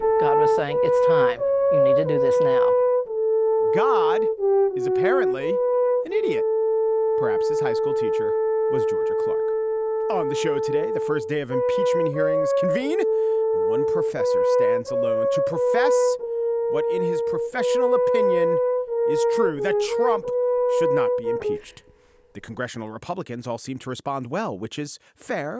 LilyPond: \new Staff \with { instrumentName = "horn" } { \time 4/4 \tempo 4 = 89 a'4 b'4 cis''4 b'4~ | b'8 a'2 g'8 fis'4 | b'4 a'2.~ | a'1~ |
a'4 b'4 cis''4 a'4~ | a'4 b'4 cis''4 b'4 | ais'2 b'2 | ais'4 gis'8 ais'8 b'4. ais'16 gis'16 | }